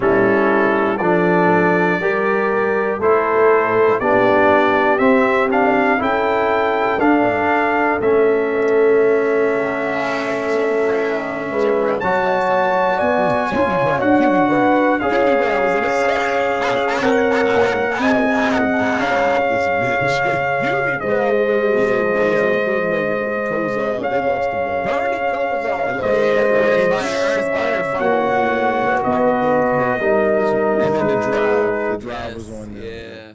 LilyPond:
<<
  \new Staff \with { instrumentName = "trumpet" } { \time 4/4 \tempo 4 = 60 a'4 d''2 c''4 | d''4 e''8 f''8 g''4 f''4 | e''1 | a''4 gis''4 fis''4 f''4~ |
f''4 fis''4 gis''8 fis''8 f''4~ | f''4 dis''2. | f''2 dis''4 e''4 | fis''4 dis''2 b'4 | }
  \new Staff \with { instrumentName = "horn" } { \time 4/4 e'4 a'4 ais'4 a'4 | g'2 a'2~ | a'2.~ a'8 b'8 | cis''4 d''8 cis''4 b'8 cis''4~ |
cis''2 dis''4 cis''4~ | cis''4 c''2. | cis''2 c''4 cis''4~ | cis''4 b'4 ais'4 gis'4 | }
  \new Staff \with { instrumentName = "trombone" } { \time 4/4 cis'4 d'4 g'4 e'4 | d'4 c'8 d'8 e'4 d'4 | cis'1 | fis'4. f'8 fis'4 gis'4~ |
gis'4 ais'4 gis'2~ | gis'1~ | gis'1 | fis'2 dis'2 | }
  \new Staff \with { instrumentName = "tuba" } { \time 4/4 g4 f4 g4 a4 | b4 c'4 cis'4 d'4 | a2.~ a8 gis8 | fis4 b8 cis'8 d'4 cis'4~ |
cis'4 c'8 ais8 c'4 cis'4 | cis4 gis2. | cis'2 gis4 cis'4 | ais4 b4 g4 gis4 | }
>>